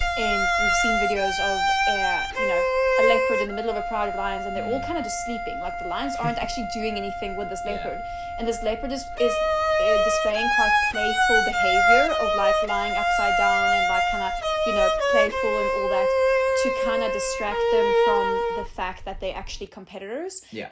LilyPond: \new Staff \with { instrumentName = "violin" } { \time 4/4 \tempo 4 = 103 f''2 g''2 | c''2 f''2~ | f''1~ | f''2.~ f''8. dis''16~ |
dis''4.~ dis''16 gis''4 fis''4 f''16~ | f''8. dis''4 f''2~ f''16~ | f''8. dis''4 cis''8 c''4.~ c''16~ | c''2 ais'2 | }